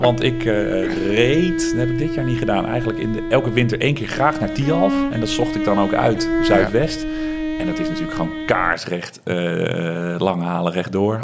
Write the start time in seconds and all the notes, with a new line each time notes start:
0.01 E4
4.10 D#4
4.62 C#4
5.11 D#4
6.16 E4
6.67 D#4